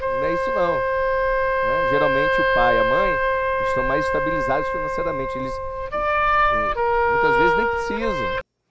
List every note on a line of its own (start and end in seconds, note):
0.00 5.90 C5
5.90 6.75 D5
6.75 8.00 A#4
8.00 8.41 C5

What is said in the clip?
Não é isso, não. Né? Geralmente, o pai e a mãe estão mais estabilizados financeiramente. Eles, muitas vezes, nem precisa.